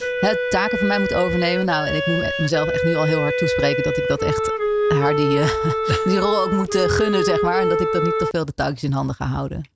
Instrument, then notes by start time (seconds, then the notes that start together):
clarinet
0.00 B4
1.67 C#5
2.52 B4
4.17 A4
4.58 G#4
4.99 A4
6.67 G#4
7.50 A4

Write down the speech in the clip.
hè, taken van mij moet overnemen. Nou, en ik moet mezelf echt nu al heel hard toespreken dat ik dat echt haar die, uh, die rol ook moet gunnen, zeg maar. En dat ik dat niet te veel de touwtjes in handen ga houden.